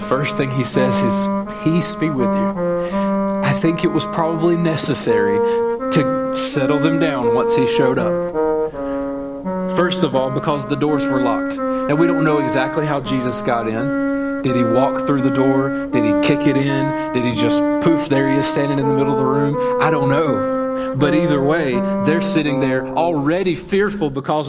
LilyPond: \new Staff \with { instrumentName = "bassoon" } { \time 4/4 \tempo 4 = 83 gis4 g4 gis4 g8 f8 | g4 gis2 ais4 | c'4 cis'4 ais4 f8 dis8 | cis4 fis4 gis4 cis'4 |
c'8 cis'8 dis'4 gis4 cis'4 | c'4 cis'4 d'4 dis'4 | d'4 dis'4 a4 b4 | c'4 f4 g4 c4 | }